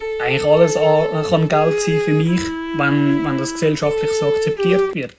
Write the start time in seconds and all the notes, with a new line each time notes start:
0.00 A4
1.50 G#4
2.27 E4
3.81 A4
4.57 G4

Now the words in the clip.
eigentlich alles kann Geld sein für mich, wenn, wenn das gesellschaftlich so akzeptiert wird.